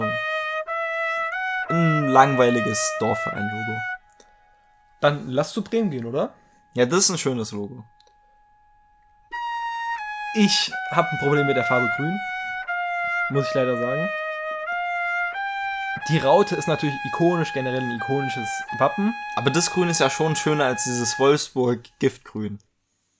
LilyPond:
\new Staff \with { instrumentName = "trumpet" } { \time 4/4 \tempo 4 = 90 dis''4 e''4 fis''8 e''8 dis''4~ | dis''8 e''8 fis''4 gis''2~ | gis''1~ | gis''2 ais''4 gis''4 |
fis''4 f''4 fis''4 f''4 | dis''2 f''4 g''4 | gis''2. g''4 | gis''1 | }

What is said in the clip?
ein, ein langweiliges Dorfverein-Logo. Dann lass zu Bremen gehen, oder? Ja, das ist ein schönes Logo. Ich habe ein Problem mit der Farbe Grün. Muss ich leider sagen. Die Raute ist natürlich ikonisch, generell ein ikonisches Wappen. Aber das Grün ist ja schon schöner als dieses Wolfsburg-Giftgrün.